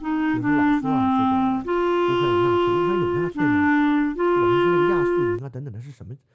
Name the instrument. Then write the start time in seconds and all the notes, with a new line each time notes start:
clarinet
0.00 D#4
0.40 D4
0.80 C4
1.64 F4
3.34 D4
4.15 F4